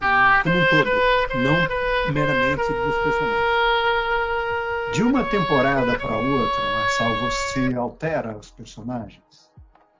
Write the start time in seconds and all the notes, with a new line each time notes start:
0.01 G4
0.45 C5
0.84 B4
1.29 C5
1.69 B4
2.15 C5
2.57 A#4
5.14 C#5
5.76 B4
5.99 C#5